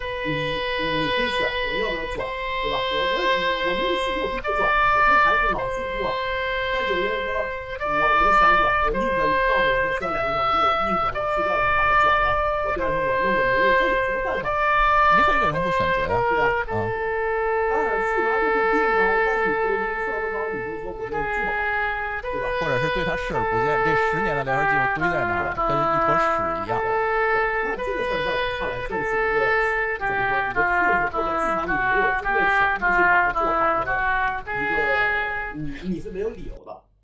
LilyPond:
\new Staff \with { instrumentName = "oboe" } { \time 4/4 \tempo 4 = 54 b'2 c''2 | d''4 c''2 d''4 | c''4 e''4 d''4. c''8~ | c''4 d''4 c''8 ais'8 a'4~ |
a'2. gis'4 | b'4 a'4 g'8 f'8 e'4 | a'4 b'4 a'4 g'8 f'8 | e'8 fis'8 g'8 f'8 e'8 fis'8 gis'4 | }